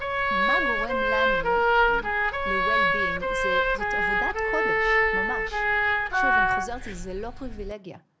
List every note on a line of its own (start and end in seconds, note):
0.00 0.87 C#5
0.88 1.44 C5
1.44 2.02 A#4
2.03 2.32 G#4
2.32 3.19 C#5
3.20 3.78 C5
3.78 4.34 G#4
4.34 5.50 A4
5.51 6.09 G#4
6.11 6.69 F#4